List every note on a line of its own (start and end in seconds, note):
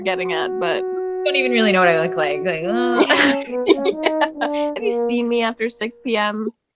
0.00 2.59 F#4
2.61 3.02 F4
3.02 3.45 C#4
3.47 3.68 B3
3.70 3.89 C#4
3.89 4.33 D#4
4.34 4.77 D4
4.77 5.21 A#3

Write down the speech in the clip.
getting at, but don't even really know what I look like. Like, uh. have you seen me after 6 p.m.?